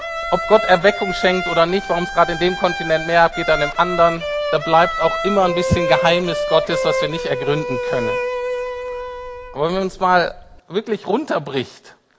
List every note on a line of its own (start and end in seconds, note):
0.00 0.81 E5
0.81 1.64 F5
1.67 3.32 G5
3.32 3.73 F5
3.75 4.17 E5
4.20 4.60 D5
4.60 5.39 E5
5.39 6.23 C5
6.24 6.66 D5
6.68 7.09 C5
7.09 9.59 B4